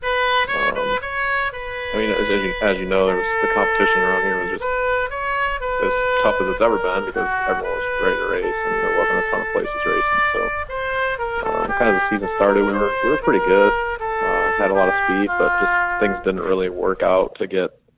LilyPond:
\new Staff \with { instrumentName = "oboe" } { \time 4/4 \tempo 4 = 118 b'4 cis''8 b'8 cis''4 b'4~ | b'2 a'2~ | a'4 b'4 cis''4 b'4~ | b'4 ais'4 fis'4 b'4~ |
b'8 a'2~ a'8 d''4~ | d''4 c''4 ais'8 a'8 g'4 | a'8 ais'8 c''4 ais'4. a'8~ | a'4 g'4 f'2 | }